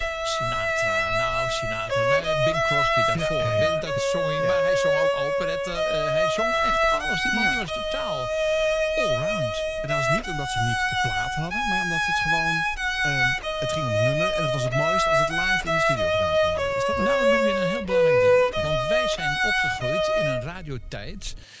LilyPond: \new Staff \with { instrumentName = "violin" } { \time 4/4 \tempo 4 = 94 e''2. cis''8 dis''8 | e''4 dis''4 cis''2~ | cis''4 dis''4 e''4 fis''4 | dis''2.~ dis''8 e''8 |
fis''2 gis''2 | fis''4 dis''2 e''4 | fis''8 e''8 dis''4 cis''2 | b'4 dis''4 fis''4 dis''4 | }